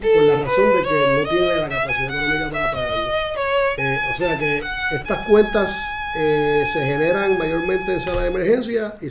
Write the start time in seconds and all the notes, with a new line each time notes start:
0.02 A4
0.45 B4
0.84 C#5
1.24 D#5
1.70 E5
1.88 G#5
2.08 F#5
2.53 E5
2.74 D#5
3.36 C#5
3.77 G#5
4.20 A5
4.39 G#5
4.61 F#5
5.05 G#5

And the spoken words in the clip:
Por la razón de que no tiene la capacidad económica para pagarlo. Eh, o sea que estas cuentas eh, se generan mayormente en sala de emergencia y